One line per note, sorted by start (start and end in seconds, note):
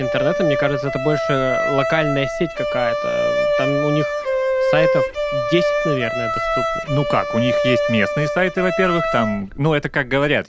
0.00 0.85 D5
0.85 2.56 E5
2.56 4.24 D5
4.24 5.10 C5
5.14 5.99 D5
5.99 6.85 E5
6.86 8.56 D5
8.56 9.41 E5